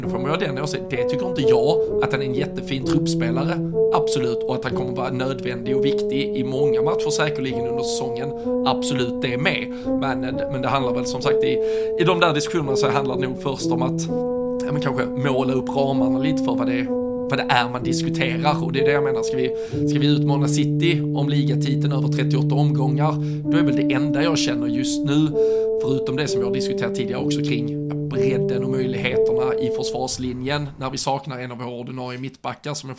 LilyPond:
\new Staff \with { instrumentName = "tuba" } { \time 4/4 \tempo 4 = 64 fis4 b8 a8 gis8 fis8 e4 | a4 fis4 gis4 a4 | ais4 b4. c'8 cis'8 b8 | a4. gis8 fis8 e8 b4~ |
b4 c'4 b4 e4 | a4 d2.~ | d4 d'2 a4 | g4 d4 g4 a4 | }